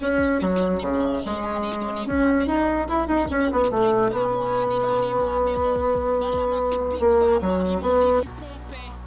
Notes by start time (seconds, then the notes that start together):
0.01 C#4
0.41 F#3
0.81 C#3
1.25 G#3
2.06 C#4
2.46 D#4
2.88 E4
3.07 D#4
3.30 C#4
3.51 B3
3.70 A3
4.12 B3
6.99 A#3
7.41 F#3
7.81 B3